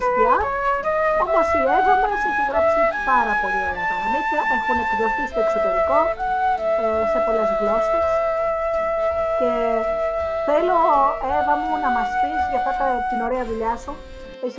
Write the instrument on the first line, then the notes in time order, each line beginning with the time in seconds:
flute
0.00 B4
0.42 C#5
0.83 D#5
1.26 E5
1.66 F#5
2.09 G#5
2.52 E5
2.91 G#5
3.74 A5
5.31 E5
6.16 F#5
6.57 E5
11.26 F#5